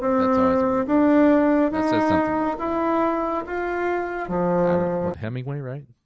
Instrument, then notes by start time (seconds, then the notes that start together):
bassoon
0.00 C4
0.86 D4
1.71 D#4
2.58 E4
3.46 F4
4.28 F3